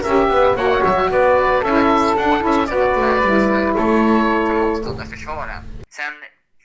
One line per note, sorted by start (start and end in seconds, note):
0.00 0.28 C#4
0.00 0.57 G4
0.00 0.27 A#4
0.00 0.56 E5
0.28 0.55 B3
0.28 0.56 B4
0.55 0.81 A#3
0.55 1.63 F#4
0.55 1.09 C#5
0.55 0.83 F#5
0.84 1.10 F#3
0.84 1.10 E5
1.10 1.63 B3
1.10 1.61 B4
1.10 1.63 D5
1.61 2.16 C#4
1.61 2.17 E4
1.61 2.67 A4
1.61 2.16 E5
2.16 2.40 D4
2.16 2.44 D4
2.16 2.42 F#5
2.40 2.70 C#4
2.40 2.66 E4
2.40 2.67 E5
2.67 2.95 B3
2.67 3.23 F#4
2.67 3.75 B4
2.67 3.73 D5
2.95 3.21 A3
3.21 3.74 G3
3.21 4.84 E4
3.76 4.84 A3
3.76 4.82 A4
3.76 4.82 C#5